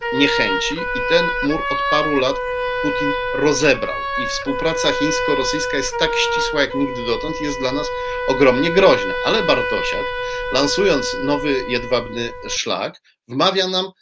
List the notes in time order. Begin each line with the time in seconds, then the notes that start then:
0.01 A#4
0.76 B4
1.48 C#5
2.25 B4
3.71 C#5
4.45 B4
5.91 A#4
6.69 B4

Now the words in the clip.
niechęci i ten mur od paru lat Putin rozebrał. I współpraca chińsko-rosyjska jest tak ścisła jak nigdy dotąd jest dla nas ogromnie groźna. Ale Bartosiak, lansując nowy jedwabny szlak, wmawia nam,